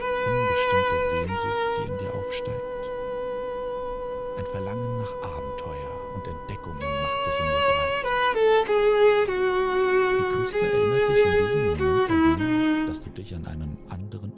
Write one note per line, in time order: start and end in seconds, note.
0.00 1.24 B4
1.27 1.87 A#4
1.87 6.80 B4
6.80 8.03 C#5
8.03 8.34 B4
8.34 8.65 A4
8.67 9.28 G#4
9.28 10.51 F#4
10.52 11.76 G#4
11.79 12.09 F#4
12.09 12.38 E4
12.38 13.00 D#4